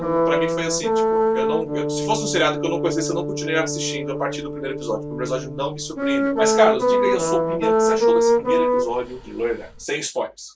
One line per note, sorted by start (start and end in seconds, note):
0.00 0.82 E3
0.82 1.64 A3
1.65 5.95 D3
5.95 6.34 C#4
6.34 6.75 A3
6.78 7.16 B3
7.16 7.57 E3
7.60 7.99 A3
7.99 8.40 A#3
8.43 8.84 B3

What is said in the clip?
não, para mim foi assim, tipo, eu não, eu- se fosse um seriado que eu não conhecesse, eu não continuaria assistindo a partir do primeiro episódio. O primeiro episódio não me surpreendeu. Mas Carlos, diga aí a sua opinião, o que você achou desse primeiro episódio de Lower Decks, sem spoilers.